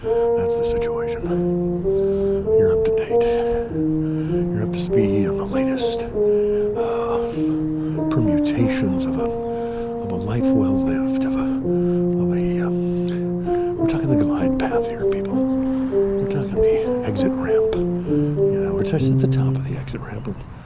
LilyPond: \new Staff \with { instrumentName = "tuba" } { \time 4/4 \tempo 4 = 98 ais2 f4 g4 | a4 ais4 dis4 f4 | g4 c'8 ais8 gis4 ais4 | dis4 dis'8 d'8 c'4 ais4~ |
ais4 c'2 f4~ | f2 f'8 e'8 d'8 c'8 | ais8 g8 c'4 g4 a8 b8 | c'8 a8 f8 d8 g4 c4 | }